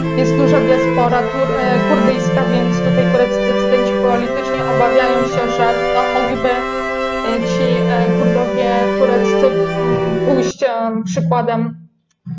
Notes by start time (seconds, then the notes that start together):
0.00 A3 E4 A4 C5
0.81 B4
1.09 A4 C5 E5
1.60 G3
2.13 F3 D5
3.15 G3 G4 B4
4.23 C4 C5 E5
5.29 B3 D5 F5
6.33 C4 C5 E5
7.40 F3 A4 D5
8.43 G3 G4 B4
8.99 A4
9.51 E3 G4
10.00 F#4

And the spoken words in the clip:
jest duża diaspora e, kurdyjska, więc tutaj tureccy decydenci politycznie obawiają się, że no, mogliby e, ci e, Kurdowie tureccy mm, pójść em, przykładem